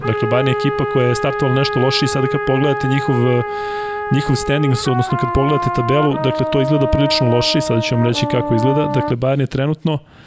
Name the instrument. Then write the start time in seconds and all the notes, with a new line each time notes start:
trombone
0.01 G#4
4.84 F#4
5.08 F4
6.12 D#4
8.13 D4